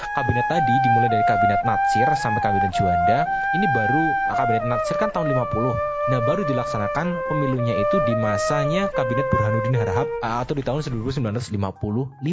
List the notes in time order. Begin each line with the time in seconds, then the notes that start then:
0.00 G#5
0.54 G5
1.08 F5
1.62 G5
2.15 G#5
2.42 G5
2.72 F5
3.24 G5
4.32 F5
4.59 D#5
4.84 D5
5.14 D#5
5.40 D5
7.02 C5
7.57 D5
8.09 D#5
8.63 D5
8.92 C5
9.72 A#4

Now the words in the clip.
kabinet tadi dimulai dari kabinet Natsir sampai kabinet Juanda, ini baru uh, kabinet Natsir kan tahun 50. Nah, baru dilaksanakan pemilunya itu di masanya kabinet Burhanuddin Harahap atau di tahun 1955.